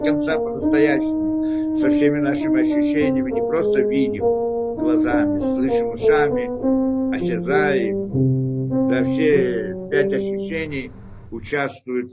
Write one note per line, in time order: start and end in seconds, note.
0.00 0.28 D4
0.28 0.58 A#3
0.61 1.80 D#4
1.80 2.40 D4
2.40 2.69 D#4
2.69 2.99 D4
3.00 3.30 C4
3.31 3.58 A#3
3.58 4.18 G#3
4.20 4.77 A#3
4.77 5.07 D#4
5.10 5.40 D4
5.40 5.68 C4
5.68 5.98 A#3
6.01 6.29 A3
6.29 6.59 B3
6.62 7.19 C4
7.19 7.48 F3
7.48 8.08 G3
8.13 8.70 C3
8.70 9.30 C4
9.32 9.90 F#3
9.90 10.50 G3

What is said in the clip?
конца по-настоящему, со всеми нашими ощущениями, не просто видим глазами, слышим ушами, осязаем, да, все пять ощущений участвуют